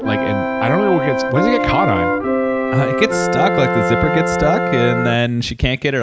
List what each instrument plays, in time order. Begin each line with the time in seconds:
0.00 tuba C4, trombone E4, horn C5, trumpet G5
1.33 tuba D4, trombone F4, trumpet F5
1.81 horn B4
2.19 tuba C4, trombone G4, horn C5, trumpet E5
3.08 tuba F3, trombone A4, trumpet F5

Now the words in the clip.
Like, and I don't know what gets, what does it get caught on? Uh, it gets stuck, like the zipper gets stuck, and then she can't get it